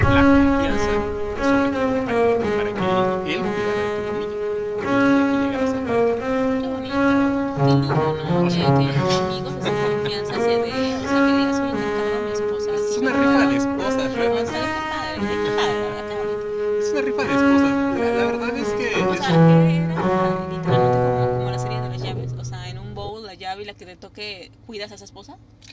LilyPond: \new Staff \with { instrumentName = "double bass" } { \time 4/4 \tempo 4 = 87 cis'4 gis4 cis'8 c'8 ais8 gis8 | fis4 gis2 cis'4 | c'8 ais8 c'4 cis'4 cis8 dis8 | f8 cis8 fis4 gis4 ais8 c'8 |
cis'4 gis2 cis'4 | c'8 ais8 dis'4 gis2~ | gis4 cis'4 ais4 gis8 fis8 | e4 fis4 b,2 | }